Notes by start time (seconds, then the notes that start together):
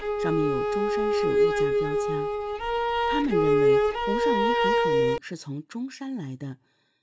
0.00 G#4
2.59 A#4
3.29 G#4
3.94 A#4